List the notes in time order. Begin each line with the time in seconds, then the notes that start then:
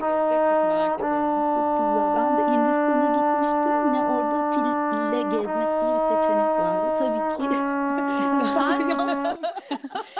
0.00 D#4
1.01 D4
5.44 D#4
7.38 C#4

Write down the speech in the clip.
gelecek çok merak ediyorum. Çok güzel. Ben de Hindistan'a gitmiştim. Yine orada fille gezmek diye bir seçenek vardı. Tabii ki sen yaptın.